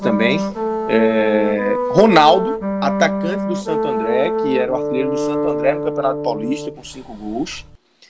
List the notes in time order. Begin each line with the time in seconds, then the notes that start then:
0.00 G3
0.54 A3
1.56 B3
2.06 A3
2.60 G3
3.63 A3
4.66 D3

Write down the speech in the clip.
também. É, Ronaldo, atacante do Santo André, que era o artilheiro do Santo André no Campeonato Paulista, com cinco gols.